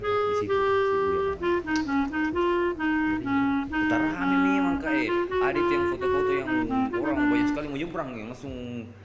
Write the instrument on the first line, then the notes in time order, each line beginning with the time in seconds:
clarinet
0.00 G#4
0.46 G4
1.39 F4
1.63 D#4
1.84 C#4
2.09 D#4
2.32 F4
2.75 D#4
3.21 C#4
3.70 D#4
4.17 C#4
4.82 D#4
5.05 F4
5.27 F#4
5.51 F4
5.97 F#4
6.43 D#4
6.66 C4
6.90 F4
7.01 D#4
7.13 D4